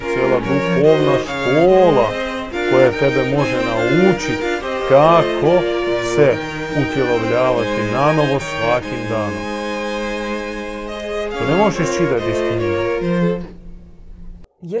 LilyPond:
<<
  \new Staff \with { instrumentName = "violin" } { \time 4/4 \tempo 4 = 143 ais'4 cis''4 dis''4 f''4 | dis''2 f''4 g''4 | gis''8 g''8 f''4 g''8 f''8 dis''4~ | dis''4 d''2 g''4~ |
g''2 gis''2 | g''4 gis''2.~ | gis''2 dis''4 f''4 | cis''4 dis''4 cis''4 c''4 | }
  \new Staff \with { instrumentName = "violin" } { \time 4/4 f'4 ais'4 c''4 cis''4 | c''2 ais'2 | c''4. ais'4. c''4~ | c''4 ais'2.~ |
ais'4 c''2 ais'8 c''8 | cis''4 c''2.~ | c''2. cis''4 | f'4 c''4 ais'4. a'8 | }
  \new Staff \with { instrumentName = "viola" } { \time 4/4 cis'2 fis'4 gis'4~ | gis'2 f'4 dis'4~ | dis'4 f'4 dis'8 f'8 g'4 | f'2. dis'4~ |
dis'1~ | dis'1~ | dis'2 gis'2 | ais'4 f'2. | }
  \new Staff \with { instrumentName = "cello" } { \time 4/4 ais8 gis8 fis8 f8 dis4 cis4 | gis4 c'4 d'4 dis'4 | c'4 d'4 dis'8 d'8 c'8 ais8 | a4 ais4 ais,4 dis4 |
dis'8 d'8 c'8 ais8 gis4 dis'4 | dis4 gis2.~ | gis2. cis'4 | c'8 ais8 a4 ais4 f4 | }
>>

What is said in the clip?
cijela duhovna škola koja tebe može naučiti kako se utjelovljavati nanovo svakim danom. To ne možeš iščitati iz knjige. Je